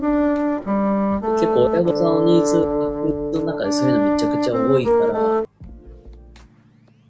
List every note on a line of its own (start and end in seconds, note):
0.00 0.60 D4
0.65 1.21 G3
1.21 1.81 A3
1.82 3.61 D3
3.61 4.51 D4
4.51 4.81 C4
4.84 5.12 A#3
5.12 5.42 A3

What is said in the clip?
結構親御さんのニーズ、ニーズの中でそういうのめちゃくちゃ多いから、